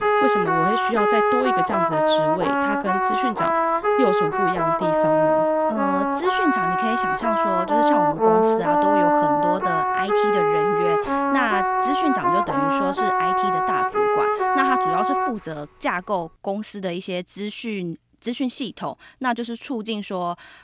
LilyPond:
\new Staff \with { instrumentName = "trombone" } { \time 4/4 \tempo 4 = 125 gis'4 fis'4 gis'4 fis'8 e'8 | dis'4 cis'4 fis'4 e'4 | gis'4 fis'8 e'8 dis'2 | cis'4 fis'2 e'4 |
d'4 a4 d'2 | fis'4 gis'2 cis'4 | fis'4. f'8 cis'4 fis'4~ | fis'4 gis'4 fis'2 | }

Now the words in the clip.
为什么我会需要再多一个这样子的职位？它跟资讯长又有什么不一样的地方呢？呃，资讯长你可以想象说，就是像我们公司啊，都有很多的 IT 的人员，那资讯长就等于说是 IT 的大主管，那他主要是负责架构公司的一些资讯资讯系统，那就是促进说，